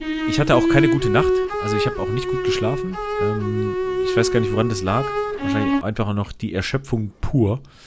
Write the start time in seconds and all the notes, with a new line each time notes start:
0.00 D#4
0.51 E4
0.98 F#4
1.49 G#4
1.94 F#4
2.93 G#4
3.40 F#4
4.86 G#4
5.38 C#4